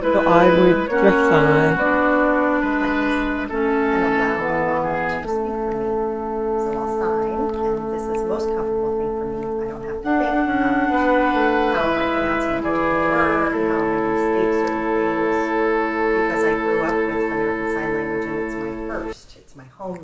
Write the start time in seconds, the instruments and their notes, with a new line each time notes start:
0.00 bassoon G#3, clarinet E4, flute B4, oboe B4
0.87 bassoon A#3, clarinet C#4, oboe F#4, flute C#5
1.75 bassoon B3, clarinet D4, flute D5
2.60 bassoon G#3, oboe B4, flute E5
3.49 bassoon A3, clarinet C#4, oboe A4
4.37 bassoon E3, clarinet B3
4.83 oboe G#4
5.22 bassoon A3, clarinet C#4, oboe A4
10.02 clarinet D4, bassoon D4, flute F#5
10.45 bassoon C#4
10.89 bassoon B3, oboe B4
11.33 bassoon A3
11.74 bassoon G#3, clarinet E4, flute E5
12.62 bassoon E3, oboe G#4, flute D5
13.49 bassoon A3, oboe A4, flute C#5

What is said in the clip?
So I would just sign. Like this, and allow Amala to speak for me. So I'll sign, and this is most comfortable thing for me. I don't have to think about how am I pronouncing a particular word, how am I going to state certain things, because I grew up with American Sign Language and it's my first, it's my home